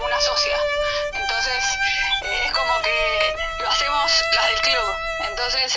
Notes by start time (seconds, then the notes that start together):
0.00 D5
1.11 G5
2.22 F#5
2.54 E5
2.81 D#5
3.36 E5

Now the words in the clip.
una socia. Entonces, eh, es como que lo hacemos las del club. Entonces,